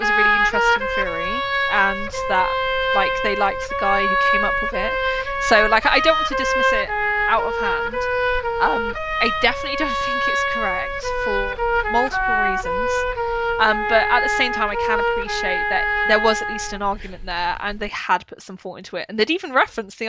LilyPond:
\new Staff \with { instrumentName = "oboe" } { \time 4/4 \tempo 4 = 114 gis'4 ais'8 c''8 cis''2 | c''2. cis''4~ | cis''4 c''4 cis''4 dis''4 | c''4 gis'4 ais'4 b'4 |
ais'4 dis''4 cis''2~ | cis''4 b'4 ais'8 gis'8 fis'4 | b'4 ais'4 gis'2 | ais'4 gis'2. | }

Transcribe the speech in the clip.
was a really interesting theory, and that like they liked the guy who came up with it. So like I don't want to dismiss it out of hand. Um, I definitely don't think it's correct for multiple reasons. Um, but at the same time, I can appreciate that there was at least an argument there, and they had put some thought into it, and they'd even referenced the